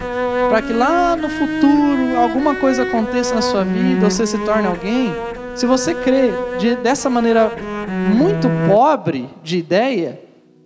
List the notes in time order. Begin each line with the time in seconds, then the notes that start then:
0.00 B3
0.58 C#4
1.18 D#4
1.78 E4
2.38 F#4
2.99 B3
3.58 F#3
4.16 G#3
4.75 A#3
5.35 B3
6.97 A#3
7.60 G#3
7.87 F#3
8.18 E3